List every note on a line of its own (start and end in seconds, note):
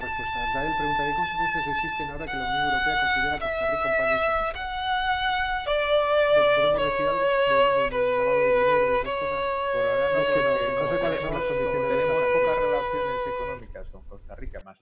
0.00 2.26 A5
2.26 3.40 F#5
3.40 4.53 E5
4.54 5.66 F#5
5.66 6.77 D5
6.77 7.90 C#5
7.90 9.04 B4
9.05 11.31 C#5
11.33 13.59 B4